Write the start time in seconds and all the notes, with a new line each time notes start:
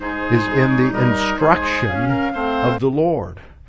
0.00 G#2 D#4 G#4 C5
0.45 G#3
0.68 C#5
0.91 G3 A#4 D#5
1.38 G#3 G#4 C5
1.86 C#4 F5
2.08 A#4
2.32 A3 C4 C5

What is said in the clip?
is in the instruction of the Lord.